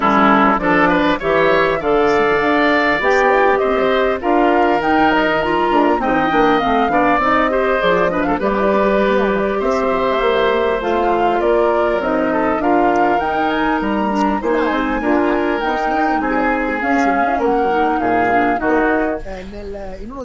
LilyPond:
<<
  \new Staff \with { instrumentName = "flute" } { \time 4/4 \tempo 4 = 100 a'4 d''4 e''4 f''4~ | f''4 g''4 dis''4 f''4 | g''8 dis''8 ais''4 g''4 f''4 | dis''4 d''8 dis''16 f''16 d''2 |
e''2 f''4 d''4 | dis''4 f''4 g''8 gis''8 ais''4 | gis''2 g''4 gis''4 | f''4 fis''4 f''4 dis''4 | }
  \new Staff \with { instrumentName = "oboe" } { \time 4/4 e'4 a'8 b'8 cis''4 d''4~ | d''2 c''4 ais'4~ | ais'2 dis''4. d''8~ | d''8 c''4 b'16 a'16 b'2 |
c''2. ais'4~ | ais'8 a'8 ais'2. | c''4 ais'2 gis'4~ | gis'4 ais'4 gis'4 fis'4 | }
  \new Staff \with { instrumentName = "clarinet" } { \time 4/4 cis'4 d'4 g'4 a'4~ | a'4 g'2 f'4 | dis'4 f'4 dis'8 d'8 c'8 d'8 | dis'8 g'8 gis'8 d'8 g'2~ |
g'2 f'2 | dis'4 f'4 dis'4. d'8 | dis'4 f'4 dis'2 | cis'4. dis'4 d'8 dis'4 | }
  \new Staff \with { instrumentName = "bassoon" } { \time 4/4 g4 f4 e4 d4 | d'4 b4 c'4 d'4 | dis'4. d'8 c'8 ais8 a8 b8 | c'4 f4 g2 |
c'4 ais4 a4 ais4 | c'4 d'4 dis'4 g4 | ais8 c'8 d'4 dis'4 c'4 | cis'4 ais4 ais,4 dis4 | }
>>